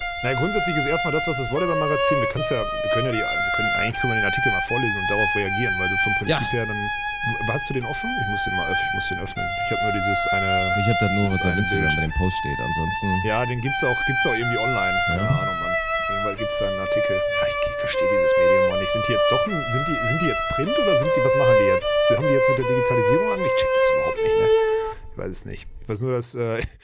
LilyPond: \new Staff \with { instrumentName = "violin" } { \time 4/4 \tempo 4 = 77 f''2 cis''4 dis''4 | f''4 g''4 gis''4 g''4 | gis''2 g''2 | f''2~ f''8 g''4 a''8~ |
a''4. g''4 f''4 e''8~ | e''4 d''2 c''4 | d''4 e''4. d''8 c''4 | d''8 c''8 b'4 c''4 a'4 | }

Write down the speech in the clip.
Naja, grundsätzlich ist erstmal das, was das Volleyball-Magazin, wir kann's ja, wir können ja die, wir können, eigentlich können wir den Artikel mal vorlesen und darauf reagieren, weil so vom Prinzip Ja. her dann, hast du den offen? Ich muss den mal öff- ich muss den öffnen. Ich habe nur dieses eine. Ich habe das nur, was auf Instagram Bild. bei dem Post steht. Ansonsten, Ja, den gibt's auch, gibt's auch irgendwie online. Keine Ja. Ahnung, Mann. Irgendwann gibt's da einen Artikel. Ja, ich, ich verstehe dieses Medium auch nicht. Sind die jetzt doch ein, sind die, sind die jetzt Print oder sind die, was machen die jetzt? Haben die jetzt mit der Digitalisierung an? Ich check das überhaupt nicht, ne? Ich weiß es nicht. Ich weiß nur, dass, äh, ich